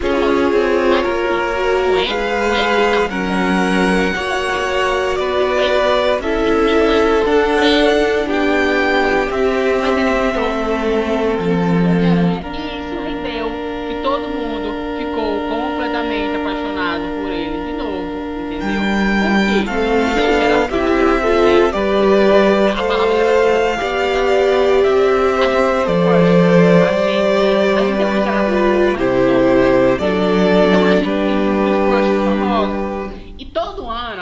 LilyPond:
<<
  \new Staff \with { instrumentName = "violin" } { \time 4/4 \tempo 4 = 58 cis''2 f''4 fis''4~ | fis''4 d''4 e''4 fis''4 | g''4 e''2 f''4~ | f''1~ |
f''2 g''4 f''4 | e''4 d''4 f''2 | e''4 d''2. | c''4 d''4 b'2 | }
  \new Staff \with { instrumentName = "violin" } { \time 4/4 gis'4 ais'4 b'4 ais'4 | cis''4 b'4 a'2 | g'2 a'2 | ais'1~ |
ais'2. a'4 | g'8 a'8 b'4 c''4 d''4~ | d''8 c''2~ c''8 b'4 | g'4 a'4 g'2 | }
  \new Staff \with { instrumentName = "viola" } { \time 4/4 f'4. fis'8 gis'4 cis'4 | fis'2 e'4 d'4~ | d'4 c'2. | d'1~ |
d'2. c'8 d'8 | e'8 f'8 g'4 a'4 g'4~ | g'4 a'4 g'4. f'8 | e'4 d'2. | }
  \new Staff \with { instrumentName = "cello" } { \time 4/4 cis'8 c'8 ais4 gis4 fis4 | ais4 b4 cis'4 d'4 | b4 c'4 a4 f4 | ais1~ |
ais2 g4 a8 b8 | c'4 g4 a4 b4 | c'4 f4 g2 | c4 fis4 g2 | }
>>